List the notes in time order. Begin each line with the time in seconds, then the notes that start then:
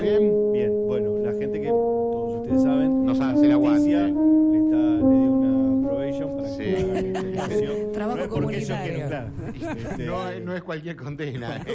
0.00 G#3
1.65 A#3
2.49 C4
3.32 D4
4.14 D#4
5.00 C4
5.82 C#4
6.65 F#3
7.48 G#3
8.35 C#3